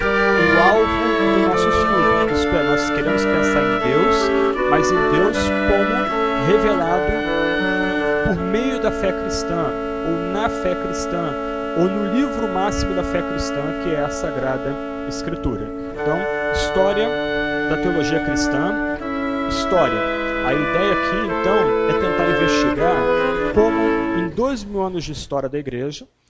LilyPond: <<
  \new Staff \with { instrumentName = "oboe" } { \time 4/4 \tempo 4 = 79 d''4 cis''4 d''4 f''4 | e''2 d''4 e''4~ | e''4 fis''2 e''4~ | e''1~ |
e''1~ | e''4 fis''2.~ | fis''4 e''2 d''4 | c''8 b'8 c''4 b'4 a'4 | }
  \new Staff \with { instrumentName = "clarinet" } { \time 4/4 ais'4 a'2. | ais'4 a'8 g'8 fis'4 b'4 | a'1~ | a'1~ |
a'1~ | a'1~ | a'2 b'2 | a'2 gis'4 e'4 | }
  \new Staff \with { instrumentName = "cello" } { \time 4/4 g'8 f'8 e'4 a4 d'4~ | d'4 cis'4 d'2 | cis'4 d'2 cis'4~ | cis'1~ |
cis'1~ | cis'4 d'2.~ | d'4 e'2.~ | e'4 f'8 d'8 b8 c'16 d'16 cis'4 | }
  \new Staff \with { instrumentName = "bassoon" } { \time 4/4 g4 a8 g8 f8 e8 d4 | g4 a4 b8 a8 g4 | a4 d8 e8 fis8 d8 a4~ | a1~ |
a1~ | a4 d2. | d'4 cis'4 gis2 | a4 d4 e4 a,4 | }
>>